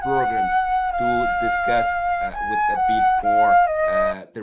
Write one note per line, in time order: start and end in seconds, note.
0.00 0.91 F#5
0.91 2.30 F5
2.33 2.75 G#5
2.75 3.21 F#5
3.22 3.67 F5
3.67 4.13 D#5